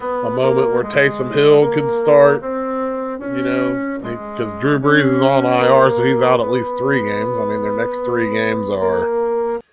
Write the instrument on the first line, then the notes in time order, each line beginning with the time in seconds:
bassoon
0.00 B3
0.41 A#3
0.81 G#3
1.60 A#3
2.40 C4
3.19 C#4
4.03 G#3
4.80 C#4
5.58 A#3
6.40 B3
8.80 A#3